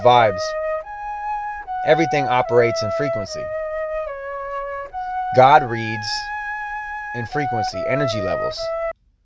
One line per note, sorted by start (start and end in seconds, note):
0.00 0.81 D#5
0.83 1.64 G#5
1.64 2.44 F#5
2.44 3.25 E5
3.26 4.06 D#5
4.06 4.87 C#5
4.91 5.66 F#5
5.66 7.28 G#5
7.29 7.70 F#5
7.72 8.12 E5
8.12 8.52 D#5
8.56 8.92 E5